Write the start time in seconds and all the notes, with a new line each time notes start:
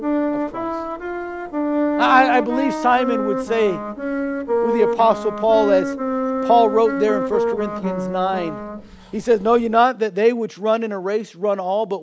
0.00 D4
0.53 E4
0.99 F4
1.51 D4
2.47 D#4
2.95 C4
3.46 G#3
3.95 C#4
4.47 A#3
4.96 G#3
5.47 C#4
5.96 C4
6.83 C#4
7.05 C4
7.31 A#3
7.56 G#3
7.81 F#3
8.30 G#3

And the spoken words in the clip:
of Christ. I, I believe Simon would say with the Apostle Paul, as Paul wrote there in 1 Corinthians 9, he says, Know ye not that they which run in a race run all, but